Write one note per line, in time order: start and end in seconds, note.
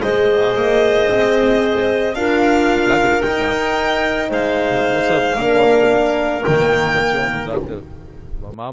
0.00 0.55 G#3
0.00 2.16 G#4
0.00 2.14 C5
0.00 2.14 D#5
0.55 1.09 A#3
1.09 2.14 C4
2.14 3.21 D4
2.14 3.23 F4
2.14 4.28 A#4
2.14 3.21 F5
3.21 4.30 D#4
3.21 5.37 D#4
3.21 4.29 G5
4.28 5.35 G#3
4.28 5.35 C5
4.28 6.44 F5
5.35 6.43 A#3
5.35 6.44 D4
5.35 7.53 A#4
6.44 7.54 D#3
6.44 7.51 A#3
6.44 7.51 G5